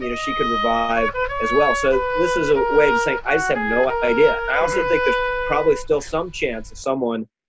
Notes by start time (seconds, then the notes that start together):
0.00 D#5
0.95 C#5
1.14 B4
1.28 C#5
1.91 B4
2.55 A#4
3.25 F#4
3.54 G#4
3.89 A#4
4.54 B4